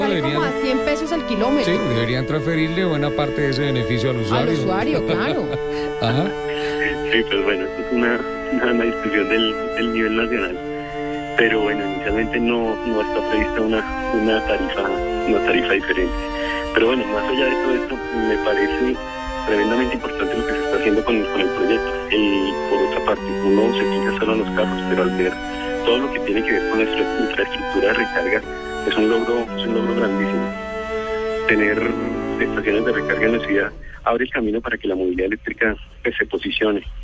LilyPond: <<
  \new Staff \with { instrumentName = "violin" } { \time 4/4 \tempo 4 = 57 e''4 d''4 cis''2~ | cis''4 fis''2 e''4~ | e''2 f''2 | a''4 g''4 f''4 ais''4 |
a''4 g''4 a''4 fis''4 | g''4 a''4 ais''4 fis''4~ | fis''4 g''8 fis''8 g''4 fis''4 | e''2. d''4 | }
  \new Staff \with { instrumentName = "violin" } { \time 4/4 a'4 b'4 a'2~ | a'1~ | a'1 | d''4 c''2 d''4 |
c''4 ais'4 dis''4 d''4~ | d''4 c''4 b'4 ais'4 | b'4 a'4 b'4 fis'4 | b'4 a'4. g'8 fis'4 | }
  \new Staff \with { instrumentName = "viola" } { \time 4/4 cis'4 b8 e'2~ e'8~ | e'4 d'2 cis'4~ | cis'2 d'2 | f'4 dis'4 f'4 d'4 |
dis'8 f'8 g'4 c''8 ais'8 a'4 | g'4 fis'4 g'4 cis'4 | d'4 e'4 d'2~ | d'2 cis'4 a4 | }
  \new Staff \with { instrumentName = "cello" } { \time 4/4 a4 gis4 a2 | a,4 d2 a4~ | a2 d2 | d'4 c'8 ais8 a4 ais4 |
c'8 d'8 dis'4 c'4 d'4 | b4 a4 g4 fis4 | b4 cis'4 b4 a4 | g4 a4 a,4 d4 | }
>>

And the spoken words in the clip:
Sale como a 100 pesos el kilómetro. Sí, deberían transferirle buena parte de ese beneficio al usuario. Al usuario, claro. Ajá. Sí, pues bueno, esto es una, una, discusión del, del nivel nacional pero bueno, inicialmente no, no está prevista una, una tarifa una tarifa diferente. Pero bueno, más allá de todo esto, me parece tremendamente importante lo que se está haciendo con, con el proyecto. Y por otra parte, uno se fija solo en los carros, pero al ver todo lo que tiene que ver con la infraestructura de recarga, es un logro, es un logro grandísimo. Tener estaciones de recarga en la ciudad abre el camino para que la movilidad eléctrica pues, se posicione,